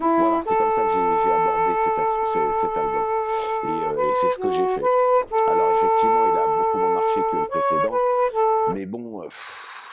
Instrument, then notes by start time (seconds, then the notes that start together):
saxophone
0.00 E4
0.45 A4
3.95 B4
4.35 F#4
4.81 B4
5.30 A4
7.49 C#5
7.89 B4
8.31 A4